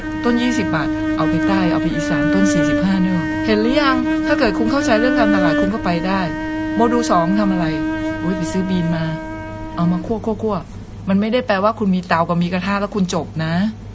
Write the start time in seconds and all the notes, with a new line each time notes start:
0.00 D#4
1.91 D4
2.87 D#4
4.76 D4
5.72 D#4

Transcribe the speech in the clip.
ต้นยี่สิบาท เอาไปใต้เอาไปอีสานต้นสี่สิบห้าเนอะเห็นหรือยัง ถ้าเกิดคุณเข้าใจเรื่องการตลาดคุณก็ไปได้โมดูลสองทำอะไรโอ้ยไปซื้อบีนมาเอามาคั่วคั่วคั่วมันไม่ได้แปลว่าคุณมีเตากับมีกระทะแล้วคุณจบนะ